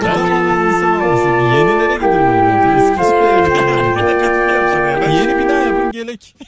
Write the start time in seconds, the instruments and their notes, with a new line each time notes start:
0.00 tuba F3, viola F4, trumpet A4, flute A5
0.99 tuba A#3, trumpet D5
1.50 tuba A3
2.00 tuba A#3, viola E4, trumpet G4, flute G5
2.47 tuba G3
2.97 tuba A3, viola F4, trumpet C5, flute F5
3.49 flute G5
3.95 tuba A#3, trumpet D5
4.95 viola E4, trumpet G4